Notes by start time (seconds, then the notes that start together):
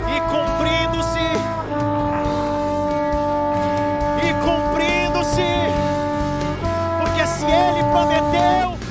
0.00 E4
1.65 D4
6.61 E4
7.39 D4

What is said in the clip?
E cumprindo-se. E cumprindo-se. Porque se ele prometeu,